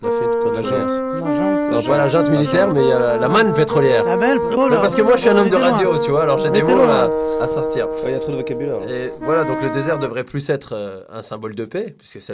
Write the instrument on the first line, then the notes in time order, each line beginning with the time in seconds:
bassoon
0.03 A#3
0.62 C4
1.23 D4
1.83 D#4
2.14 D4
2.44 C4
2.76 A#3
3.06 A3
3.68 A#3
4.59 B3
4.90 C4
5.21 A#3
5.47 G#3
5.82 A#3
6.12 D#3
9.19 D#4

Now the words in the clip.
La feinte pétrolière. La jante. Non, La pas la junte, junte la militaire, junte. mais il y a la, la manne pétrolière. La. Oh là, parce que moi, je suis un homme de radio, tu vois, alors j'ai des mots à, à sortir. Ouais, Il y a trop de vocabulaire. Et voilà, donc le désert devrait plus être euh, un symbole de paix, puisque c'est